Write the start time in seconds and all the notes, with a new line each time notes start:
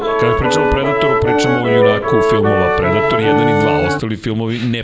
0.00 A3 E4 A4 C#5
0.40 B3 D4 G#4 B4
0.81 C#4 E4 A4 E5
1.23 D4 F#5
1.44 C#4
1.62 G#3 B3 B4 E5
1.81 D5
2.01 A3 E4 A4 C#5
2.42 F#3 F#4 D5
2.82 C#3 E4 E5
3.20 D3 D4 F#5
3.81 C#4